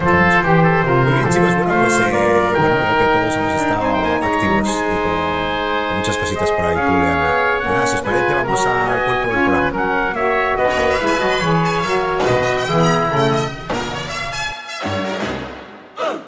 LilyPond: <<
  \new Staff \with { instrumentName = "trumpet" } { \time 4/4 \tempo 4 = 142 c''1 | f''4 d''4 g''2~ | g''4 gis''16 g''16 gis''8 ais''4 gis''4~ | gis''2. dis''4 |
f''2 fis''4 gis''4 | ais''4 gis''2 fis''4 | e''4 dis''4 e''8 dis''8 cis''4~ | cis''4 dis''4 gis'4 a'4 | }
  \new Staff \with { instrumentName = "oboe" } { \time 4/4 a'4 g'8 a'8 ais'4 a'4 | c''4 ais'2.~ | ais'4 c''4 cis''4 c''4~ | c''1 |
cis''2. b'4 | ais'4 dis''4 cis''8 b'8 ais'4 | cis''4 b'2. | ais'4 b'4 e'2 | }
  \new Staff \with { instrumentName = "saxophone" } { \time 4/4 f'4 g'4 f'8 e'8 f'4~ | f'2 dis'2~ | dis'1~ | dis'2. gis'4~ |
gis'2 cis'4 f'4 | fis'2 f'4 cis'4 | fis'2 e'8 fis'8 gis'4 | fis'2 b4 a4 | }
  \new Staff \with { instrumentName = "double bass" } { \time 4/4 f4 e4 c4 f4 | a4 ais4 dis2 | dis'8 d'8 c'8 ais8 gis8 g8 gis4~ | gis1 |
cis'4 b4 ais4 gis4 | fis4 b4 cis'4 fis4 | ais4 b8 ais8 gis8 fis8 e4 | fis4 b,4 e4 cis4 | }
>>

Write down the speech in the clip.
Muy bien, chicos. Bueno, pues eh, bueno, veo que todos hemos estado activos y con, con muchas cositas por ahí pululeando. Pues nada, si os parece, vamos al cuerpo del programa.